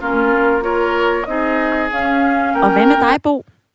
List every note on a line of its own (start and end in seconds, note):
0.00 1.27 A#3
0.00 0.61 C#4
0.00 0.63 F4
0.00 0.63 A#4
0.61 1.24 F4
0.61 1.27 A#4
0.61 1.25 C#5
1.25 1.90 C4
1.25 1.90 D#4
1.25 2.53 G#4
1.25 1.88 D#5
1.90 3.16 C#4
1.90 2.53 C#4
1.90 2.54 F5
2.53 3.16 A#3
2.53 3.16 A#4
2.53 3.16 G5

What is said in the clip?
Mm. Og hvad med dig, Bo?